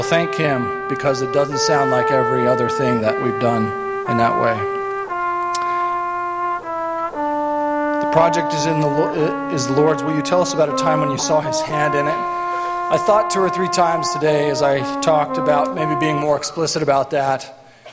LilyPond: \new Staff \with { instrumentName = "trombone" } { \time 4/4 \tempo 4 = 118 g'2. a'4~ | a'2 g'2 | f'4 g'4 f'2~ | f'4 e'4 d'2~ |
d'2 cis'2~ | cis'4 c'4 cis'8 dis'8 f'4~ | f'1 | dis'4 cis'4 c'4 f'4 | }